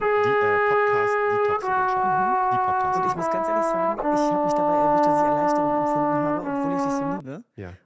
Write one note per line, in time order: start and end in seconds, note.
0.00 1.60 G#4
1.61 3.16 F#4
3.16 3.96 E4
4.01 6.41 D4
6.41 7.20 C#4